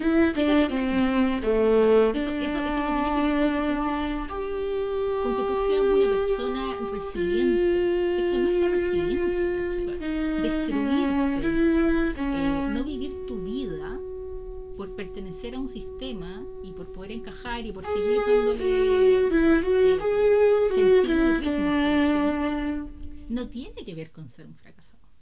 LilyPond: \new Staff \with { instrumentName = "viola" } { \time 4/4 \tempo 4 = 84 e'8 d'8 c'4 a4 d'4~ | d'2 g'2~ | g'2 f'2~ | f'2 dis'4 cis'4 |
e'4 cis'4 fis'2~ | fis'1~ | fis'4 gis'4 fis'4 e'8 fis'8 | gis'4 fis'8 e'8 d'2 | }